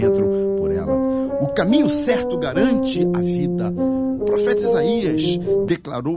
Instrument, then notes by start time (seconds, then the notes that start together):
tuba
0.00 G3
0.86 C4
1.28 C#4
1.69 D4
2.07 B3
2.54 C4
2.94 F3
3.76 C4
4.19 G#3
4.63 A#3
5.02 D#3
5.22 F3
5.45 G3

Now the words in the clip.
entram por ela. O caminho certo garante a vida. O profeta Isaías declarou